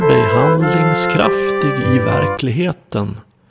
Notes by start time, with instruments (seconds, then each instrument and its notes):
0.00 tuba A3, trombone E4, horn A4, trumpet C5
0.29 horn B4
0.57 tuba F3, trombone A4, horn C5, trumpet F5
1.21 tuba G3, trombone G4, trumpet D5
1.80 tuba G2, horn B4
2.09 trombone F4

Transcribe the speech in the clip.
dig handlingskraftig i verkligheten